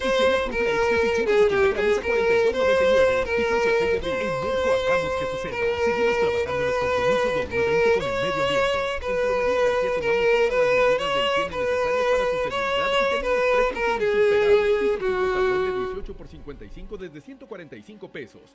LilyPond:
\new Staff \with { instrumentName = "violin" } { \time 4/4 \tempo 4 = 120 c''4 ais'4. gis'8 g'8 gis'8 | ais'4 c''4. ais'4. | c''2. ais'4~ | ais'4 b'2 ais'4 |
cis''2 b'2 | ais'4 b'4 cis''4 b'4~ | b'4 cis''4. b'4 ais'8 | gis'2 fis'2 | }